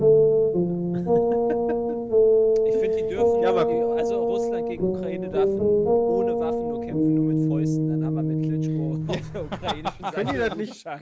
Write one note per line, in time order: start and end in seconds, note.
0.00 0.53 A3
0.53 1.06 F3
1.06 2.09 A#3
2.09 3.16 A3
3.17 4.76 A#3
4.80 5.33 F#3
5.33 5.58 G3
5.58 5.85 G#3
5.85 6.90 A#3
6.90 9.03 D#3